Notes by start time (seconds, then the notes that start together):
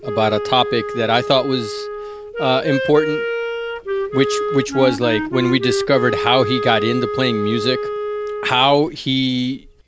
0.00 G#4
2.34 A#4
2.63 C5
2.93 A#4
3.85 G4
4.09 G#4
4.68 C#4
4.99 D#4
5.29 F4
5.58 G4
5.87 G#4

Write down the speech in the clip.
about a topic that I thought was uh, important, which which was like when we discovered how he got into playing music, how he